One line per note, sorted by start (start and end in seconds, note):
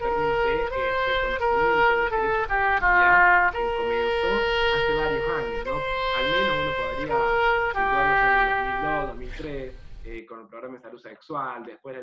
0.00 0.71 A#4
0.71 1.40 C5
1.40 2.10 A#4
2.10 2.46 A4
2.49 2.80 G4
2.80 3.51 F4
3.53 5.65 A#4
5.65 7.07 C5
7.09 7.74 A#4
7.74 9.15 G4